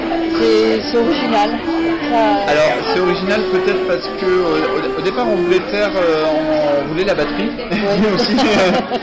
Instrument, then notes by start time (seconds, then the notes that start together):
viola
0.00 E4
0.82 D4
1.63 E4
1.99 D4
2.42 B4
2.81 A4
2.99 G4
3.19 F#4
4.01 G4
5.23 F4
5.61 D#4
7.22 D4